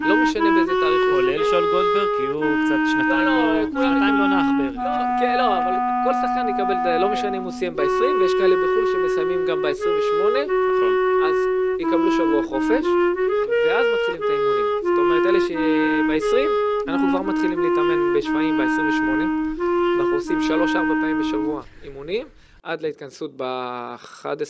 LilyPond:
\new Staff \with { instrumentName = "clarinet" } { \time 4/4 \tempo 4 = 89 dis'8 e'8 fis'4 gis'4. dis'8~ | dis'4. cis'4. b4~ | b2.~ b8 fis'8~ | fis'2~ fis'8 gis'4 fis'8~ |
fis'4. e'4 dis'8 f'8 fis'16 gis'16 | ais'4 gis'4 f'4 dis'4 | gis'4 cis'8 dis'8 f'4 dis'4~ | dis'4 f'4 dis'2 | }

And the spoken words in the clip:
לא משנה באיזה תאריך הוא כולל שול גולדברג, כי הוא קצת שנתיים לא, לא, כולם שנתיים יקבלו- לא נח בערך. לא, כן, לא, אבל כל שחקן יקבל, לא משנה אם הוא סיים ב-20, ויש כאלה בחו"ל שמסיימים גם ב-28, נכון. אז יקבלו שבוע חופש, ואז מתחילים את האימונים. זאת אומרת, אלה כן. שב-20, אנחנו כבר מתחילים להתאמן בשפיים ב-28. ואנחנו עושים 3-4 פעמים בשבוע אימונים, עד להתכנסות ב-11